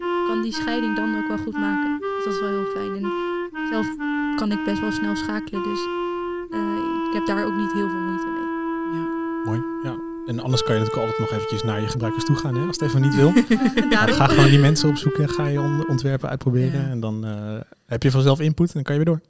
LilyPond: \new Staff \with { instrumentName = "clarinet" } { \time 4/4 \tempo 4 = 120 f'4 dis'2 d'4 | g'2 f'4 dis'4 | d'4 dis'2 f'4~ | f'4 e'2.~ |
e'1~ | e'4 a'2. | e'4 f'8 e'8 d'4 c'8 d'8 | dis'8 g'8 gis'8 d'8 g'8 f'8 e'4 | }